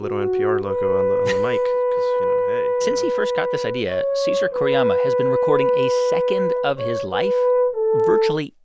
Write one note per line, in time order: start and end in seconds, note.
0.00 0.64 F#4
0.64 3.87 B4
3.88 4.51 C#5
4.51 6.75 B4
6.75 7.08 C#5
7.10 7.73 B4
7.73 8.38 A4